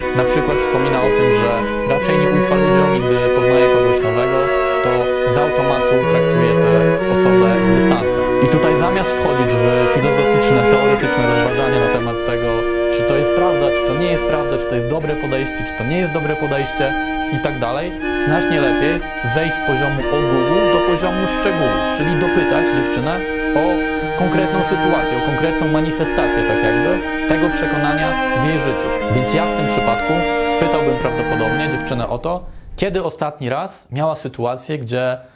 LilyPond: <<
  \new Staff \with { instrumentName = "violin" } { \time 4/4 \tempo 4 = 60 b'2 cis''4 dis''4 | e''4 dis''4 cis''2 | b'4 dis''4 f''4 fis''8 gis''8 | d''2. g''4~ |
g''2 gis''4 g''4 | ais''4 gis''2 g''4~ | g''2 gis''4 g''4~ | g''4 f''2 g''4 | }
  \new Staff \with { instrumentName = "violin" } { \time 4/4 fis'4 gis'8 b'4 ais'8 b'4 | cis''4 b'2 ais'4 | fis'4 b'2 ais'8 gis'8 | ais'1~ |
ais'1 | d''4 dis''4 ais'2~ | ais'1 | c''2 ais'2 | }
  \new Staff \with { instrumentName = "viola" } { \time 4/4 dis'2 fis'2~ | fis'2 gis'4 fis'8 e'8 | dis'4 fis'4 gis'4 d'8 dis'8 | f'2. dis'4~ |
dis'2 f'4 dis'4 | f'4 dis'4 f'4 dis'4~ | dis'2 f'4 dis'4~ | dis'2 d'4 ais4 | }
  \new Staff \with { instrumentName = "cello" } { \time 4/4 b8 ais8 gis4 fis4 b4 | ais4 b4 e4 fis4 | b,4 b8 ais8 gis4 b16 ais16 b8 | ais2. dis'4~ |
dis'2 d'4 dis'4 | ais4 c'4 d'4 dis'4 | dis4 dis'4 d'4 dis'8 d'8 | c'8 ais8 gis4 ais4 dis4 | }
>>